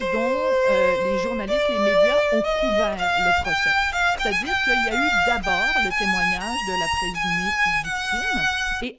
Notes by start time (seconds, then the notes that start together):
0.00 C5
1.47 D5
2.43 D#5
2.98 F5
3.44 G5
3.92 F5
4.19 G5
4.31 G#5
4.46 G5
4.90 F5
5.43 G5
5.90 G#5
6.40 A#5
7.14 G#5
7.84 F#5